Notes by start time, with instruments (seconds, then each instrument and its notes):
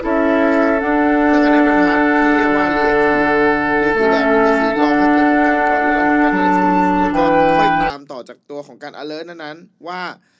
0.00 bassoon C#4, clarinet E4, oboe A4, flute E5
0.79 clarinet D4, bassoon D4, flute F#5
2.42 bassoon D3
3.93 bassoon A3, clarinet C#4, flute E5
4.74 clarinet D4, bassoon D4, flute F#5
6.31 bassoon F#3, flute A5
7.11 bassoon E3, oboe B4, flute G5